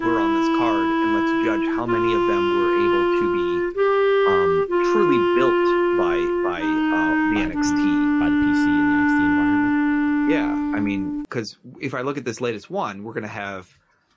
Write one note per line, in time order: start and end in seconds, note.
0.00 1.84 E4
1.85 3.72 F4
3.74 4.67 G4
4.67 6.55 F4
6.56 7.50 D#4
7.50 11.25 D4